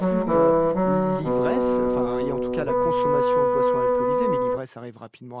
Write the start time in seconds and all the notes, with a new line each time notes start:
0.00 F#3
0.26 E3
0.74 F#3
1.22 B2
2.65 B3